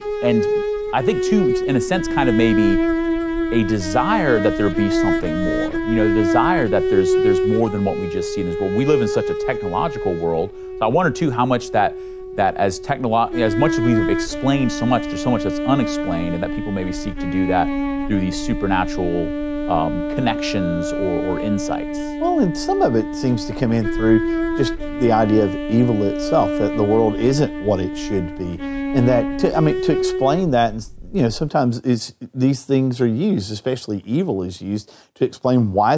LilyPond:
\new Staff \with { instrumentName = "viola" } { \time 4/4 \tempo 4 = 63 gis'4 fis'4 e'2 | dis'4 e'8 dis'8 e'4 fis'4 | gis'2. fis'4~ | fis'2 e'4 d'4~ |
d'2 cis'4 d'4~ | d'1~ | d'4 e'4 d'2~ | d'2 cis'4 fis'4 | }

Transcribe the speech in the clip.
and I think too, in a sense, kind of maybe a desire that there be something more. You know, the desire that there's there's more than what we just see in this world. We live in such a technological world. So I wonder too how much that that as technolo- as much as we've explained so much, there's so much that's unexplained, and that people maybe seek to do that through these supernatural um, connections or, or insights. Well, and some of it seems to come in through just the idea of evil itself, that the world isn't what it should be. And that, to, I mean, to explain that, you know, sometimes is these things are used, especially evil is used to explain why